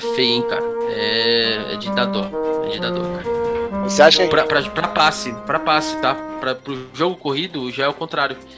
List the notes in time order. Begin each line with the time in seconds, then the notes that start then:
0.01 A#3
1.43 G#3
1.84 G3
2.30 D#3
2.76 F3
3.23 A#3
3.69 G3
4.12 D#3
4.60 G#3
5.55 D#4